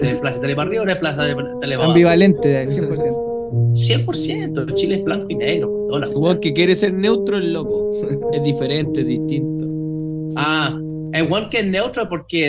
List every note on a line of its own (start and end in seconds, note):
0.00 0.59 B3
0.61 1.18 F#3
1.18 1.76 B3
1.76 2.05 A#3
2.06 2.36 G#3
2.37 2.64 A#3
2.64 2.94 G#3
2.97 3.50 A#3
3.50 4.09 A#2
4.09 4.68 D#3
4.69 5.28 G3
5.28 7.03 G#3
7.03 7.62 G3
7.62 8.21 G#3
8.21 8.80 A#3
8.82 11.17 D#3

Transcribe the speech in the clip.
de Plaza Telebarrio, o eres de Plaza de Telebarrio. Ambivalente, 100%. 100%, Chile es blanco y negro, con todas las El que quiere ser neutro es loco. Es diferente, es distinto. Ah, el one que es neutro porque